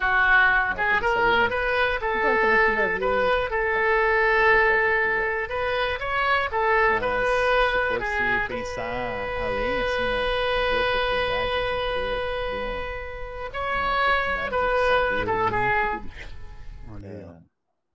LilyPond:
\new Staff \with { instrumentName = "oboe" } { \time 4/4 \tempo 4 = 120 fis'4. gis'8 ais'4 b'4 | a'2 b'4 a'4~ | a'2. b'4 | cis''4 a'4 b'2 |
gis'4 b'2.~ | b'1~ | b'2. cis''4~ | cis''4 b'4. a'8 gis'4 | }